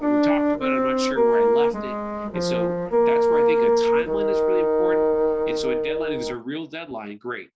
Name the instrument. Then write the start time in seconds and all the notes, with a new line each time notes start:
bassoon
0.00 D4
0.59 C4
1.14 A#3
1.72 G#3
2.33 F3
2.90 A#3
4.04 D#3